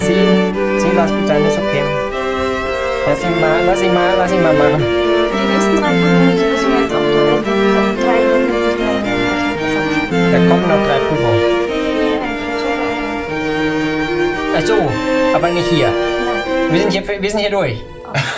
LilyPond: <<
  \new Staff \with { instrumentName = "violin" } { \time 4/4 \tempo 4 = 113 d''4 b'4 d''2 | e''2 f''4 d''4 | c''4 d''4 e''4 f''4 | e''4 d''4 e''4 c''4 |
d''8 dis''8 f''4 g''4 f''8 dis''8~ | dis''4 d''4 dis''4 f''4~ | f''4 g''2. | a''4 ais''4 g''2 | }
  \new Staff \with { instrumentName = "violin" } { \time 4/4 a'4 g'4. a'8 b'4 | c''2. ais'4 | g'8 a'8 ais'2 a'4~ | a'8 g'8 f'4 g'4 f'4~ |
f'4 ais'2 a'4 | ais'2~ ais'8 a'8 ais'4~ | ais'1 | c''4 d''2 c''8 ais'8 | }
  \new Staff \with { instrumentName = "viola" } { \time 4/4 d'2. g'4~ | g'2 f'2 | dis'4 f'4 g'4 c'4 | cis'4 a4 ais4 c'4 |
ais8 c'8 d'4 dis'8 d'8 c'4 | g'4 f'4 dis'4 d'4~ | d'4 dis'4. f'8 g'8 f'8 | dis'4 f'2 e'4 | }
  \new Staff \with { instrumentName = "cello" } { \time 4/4 fis4 g2. | c'4 ais4 a4 ais4 | c'4 ais8 a8 g4 f4 | a4 d4 g4 a4 |
ais4 ais,8 ais8 dis4 f4 | g8 a8 ais4 c'4 ais4~ | ais4 dis2 dis'8 d'8 | c'4 ais2 c'4 | }
>>